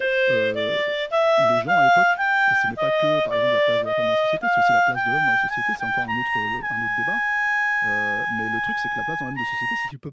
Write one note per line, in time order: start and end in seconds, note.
0.00 0.55 C5
0.55 1.10 D5
1.10 1.65 E5
1.66 2.17 F5
2.17 2.72 G5
2.76 3.29 D#5
3.29 3.84 D5
3.84 4.39 D#5
4.41 4.94 F5
4.94 5.49 G5
5.49 5.77 G#5
5.78 6.06 G5
6.06 6.61 A#5
6.61 9.35 G#5
9.35 9.90 A#5